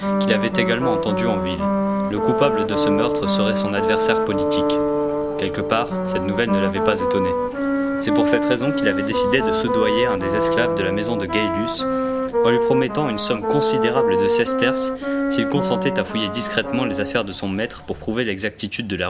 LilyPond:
\new Staff \with { instrumentName = "bassoon" } { \time 4/4 \tempo 4 = 112 g4 fis8 e8 fis4 g4 | a4 d4 g4 a4 | d2. fis4 | g8 a8 b4 cis'4 d'4 |
cis'4 b8 a8 b4 e4~ | e4 e'4 c'4 ais4 | gis4 a4 ais4 c'4 | cis'4 fis4 gis4 cis4 | }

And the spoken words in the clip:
qu'il avait également entendue en ville. Le coupable de ce meurtre serait son adversaire politique. Quelque part, cette nouvelle ne l'avait pas étonné. C'est pour cette raison qu'il avait décidé de soudoyer un des esclaves de la maison de Gaïlus, en lui promettant une somme considérable de sesterces s'il consentait à fouiller discrètement les affaires de son maître pour prouver l'exactitude de la